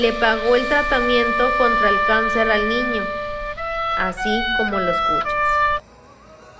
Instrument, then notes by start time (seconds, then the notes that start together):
oboe
0.00 D5
3.56 E5
4.16 F#5
4.71 E5
5.24 D5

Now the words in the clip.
le pagó el tratamiento contra el cáncer al niño, así como lo escuchas.